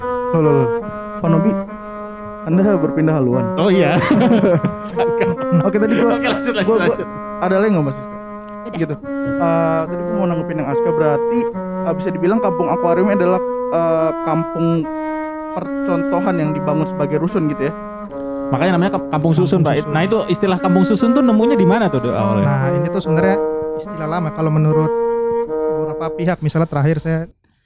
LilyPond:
\new Staff \with { instrumentName = "bassoon" } { \time 4/4 \tempo 4 = 73 b8 ais8 gis8 g8 gis4 cis4 | fis8 f8 fis8 gis8 ais8 c'8 cis'4 | gis2. cis'4 | f4 ais4 fis4 b4~ |
b4 e'4 dis'4 cis'4 | fis4 gis4 cis2 | gis4 cis'8 c'8 ais8 gis8 g8 f8 | dis4 gis4 ais4 dis4 | }